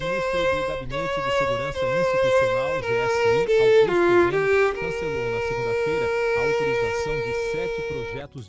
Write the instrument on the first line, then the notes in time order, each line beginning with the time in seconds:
violin
0.00 C5
0.90 C#5
1.74 C5
2.81 A#4
3.46 A4
3.88 F4
4.31 G4
4.74 A#4